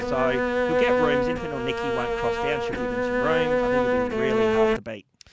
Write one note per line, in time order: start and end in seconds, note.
0.00 1.36 B3
1.36 2.72 A#3
2.76 4.11 B3
4.11 4.77 A3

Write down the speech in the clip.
So he'll get rooms. Infinite or Nikki won't cross down. She'll give him some room. I think he'll be really hard to beat.